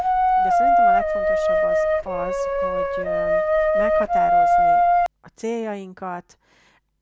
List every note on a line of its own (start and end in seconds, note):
0.00 0.49 F#5
0.49 0.99 F5
0.99 2.01 D#5
2.05 3.03 C#5
3.03 4.05 D#5
4.07 5.06 F5